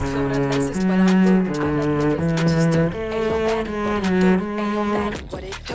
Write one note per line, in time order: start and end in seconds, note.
0.00 0.72 C#3
0.74 1.47 F#3
1.48 2.18 D3
2.18 2.91 E3
2.93 3.66 A3
3.66 4.02 G#3
4.02 4.39 F#3
4.39 5.12 G#3